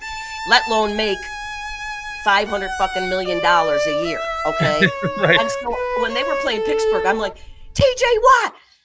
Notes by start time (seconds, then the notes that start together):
0.00 A5
0.82 G#5
2.45 F#5
3.25 D5
4.04 E5
4.84 C#5
5.72 B4
6.08 C#5
6.51 A4